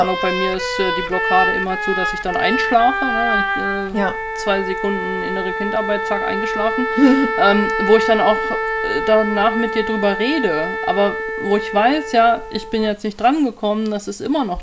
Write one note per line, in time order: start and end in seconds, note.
0.01 0.57 C5
0.57 1.10 B4
1.10 1.66 A4
1.68 2.24 G#4
2.27 2.77 A4
2.77 3.89 G4
3.94 12.91 A4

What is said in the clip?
Ahnung, bei mir ist äh, die Blockade immer zu, dass ich dann einschlafe. Ne? Ich, äh, Ja. Zwei Sekunden innere Kindarbeit, zack, eingeschlafen. ähm, wo ich dann auch äh, danach mit dir drüber rede. Aber wo ich weiß, ja, ich bin jetzt nicht dran gekommen, das ist immer noch